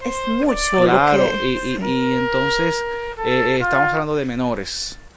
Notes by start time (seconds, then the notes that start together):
0.00 C5
0.47 D5
0.89 C5
1.80 A#4
3.17 A4
3.59 F4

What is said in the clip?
es mucho claro, lo que... Y, y, entonces eh, estamos hablando de menores.